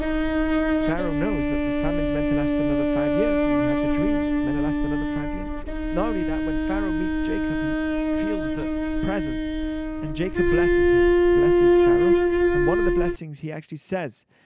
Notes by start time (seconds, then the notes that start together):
0.00 D#4
0.96 D4
5.65 D#4
10.34 F4